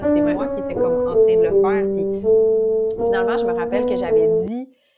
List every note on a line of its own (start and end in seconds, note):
0.01 0.37 D4
0.37 0.74 C#4
0.76 1.11 B3
1.11 1.48 A3
1.49 2.23 G3
2.23 2.97 A3
2.98 3.70 A#3
3.70 4.07 B3
4.07 4.44 A3